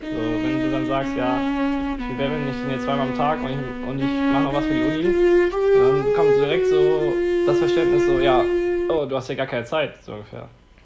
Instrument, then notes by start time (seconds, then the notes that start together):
viola
0.02 D#4
1.00 C#4
1.99 B3
4.00 C#4
4.51 D#4
5.02 F4
5.51 G4
6.00 G#4
6.50 F#4
6.99 F4